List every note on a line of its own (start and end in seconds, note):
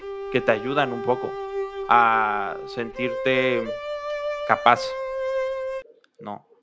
0.00 2.93 G4
2.94 3.65 C5
3.65 4.74 D5
4.74 5.82 C5